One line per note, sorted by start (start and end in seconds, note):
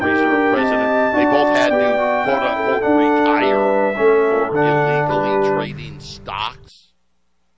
0.00 0.29 D#4
0.00 1.12 G4
0.00 0.59 A#4
0.00 0.56 G5
0.29 0.55 D4
0.55 1.11 C4
0.55 1.15 D#5
0.55 1.69 A5
1.12 1.69 D4
1.12 1.69 F#4
1.12 2.25 D5
1.69 2.25 B3
1.69 1.99 G4
1.69 2.81 G5
1.99 2.27 F#4
2.25 2.81 C#4
2.25 2.81 E4
2.25 2.39 F5
2.41 2.55 D5
2.56 3.41 A4
2.81 3.94 D4
2.81 3.39 D4
2.81 3.38 F#5
3.39 3.95 G3
3.39 3.97 B4
3.39 4.53 E5
3.96 4.51 A3
3.96 4.53 C#4
3.96 5.08 A4
4.51 5.07 D3
4.51 5.68 D4
4.51 5.08 F#5
5.08 5.66 G3
5.08 5.65 G4
5.08 5.65 B4